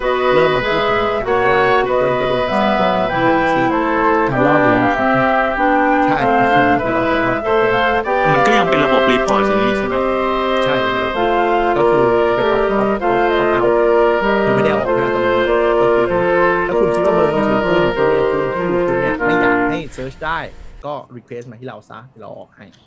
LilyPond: <<
  \new Staff \with { instrumentName = "flute" } { \time 4/4 \tempo 4 = 97 dis''4 e''4 fis''4 dis''4 | e''4 g''4 c''4 d''8. f''16 | e''4 g''4 f''4 e''4~ | e''8 f''8 g''8 f''8 e''4 d''4 |
dis''2 f''4 d''4~ | d''8 dis''8 f''8 dis''8 d''4 dis''4 | c''4 d''4 c''4 d''4 | dis''8 d''8 c''2 ais'4 | }
  \new Staff \with { instrumentName = "oboe" } { \time 4/4 b'2 cis''4 b'4~ | b'2 a'4 g'4~ | g'2 c''4 b'4 | c''4 d''4 c''4 b'4 |
c''2. ais'4~ | ais'4 c''4 ais'2 | c''4. ais'8 a'4 ais'4~ | ais'2~ ais'8 a'8 f'4 | }
  \new Staff \with { instrumentName = "clarinet" } { \time 4/4 fis'4 gis'4 fis'2 | b4 e'2 d'4 | c'4 d'4 c'8 d'8 e'4 | a'4 g'2.~ |
g'2 f'2 | g'4 f'2 g'4 | f'1 | dis'8 f'8 g'4 f'8. dis'16 d'4 | }
  \new Staff \with { instrumentName = "bassoon" } { \time 4/4 b4 gis4 ais4 b4 | g8 fis8 e4 a4 b4 | c'4 b4 a4 gis4 | a4 b4 c'4 g4 |
c'2 a4 ais4 | a8 g8 a4 ais4 g4 | a4 ais4 f4 ais8 a8 | g8 f8 dis4 f4 ais,4 | }
>>